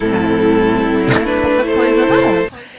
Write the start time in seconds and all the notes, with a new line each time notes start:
0.00 A2 C4 E4 A4
0.82 A3
1.24 D4 B4
1.62 E4 A4 C5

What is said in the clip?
cara, não, não é pouca coisa não.